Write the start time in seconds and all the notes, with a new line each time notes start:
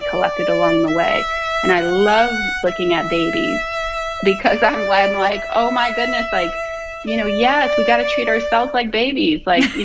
0.00 D5
0.87 E5
1.77 F#5
2.66 E5
4.44 D5
5.32 E5
7.06 D5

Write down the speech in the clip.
collected along the way and i love looking at babies because i'm, I'm like oh my goodness like you know, yes, we got to treat ourselves like babies. Like, you